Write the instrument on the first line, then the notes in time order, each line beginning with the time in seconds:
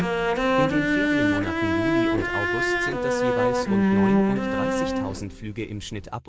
cello
0.00 A#3
0.36 C4
0.70 D4
1.44 E4
2.21 F4
2.92 B3
3.66 G3
4.36 C4